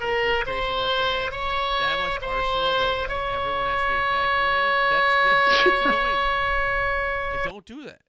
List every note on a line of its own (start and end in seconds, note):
0.00 0.44 A#4
0.46 1.31 C5
1.31 2.19 C#5
2.21 3.08 C5
3.08 7.50 C#5